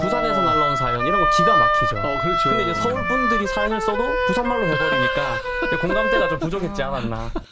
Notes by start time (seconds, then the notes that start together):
0.00 E5
0.98 D5
1.94 E5
2.94 D5
3.44 C5
3.69 A4
3.93 B4
4.43 C5
5.43 B4
5.88 C5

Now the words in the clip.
부산에서 날라온 사연 이런 거 기가 막히죠. 어, 그렇죠. 근데 이제 서울 분들이 사연을 써도 부산말로 해버리니까 공감대가 좀 부족했지 않았나.